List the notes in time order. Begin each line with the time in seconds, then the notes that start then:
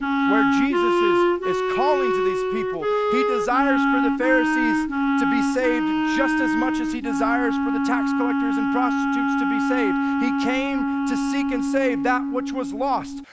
0.01 C#4
0.70 F4
1.39 F#4
2.79 G#4
3.49 C#4
4.18 D#4
4.88 C#4
5.59 D#4
6.99 C#4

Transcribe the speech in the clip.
where Jesus is, is calling to these people. He desires for the Pharisees to be saved just as much as he desires for the tax collectors and prostitutes to be saved. He came to seek and save that which was lost.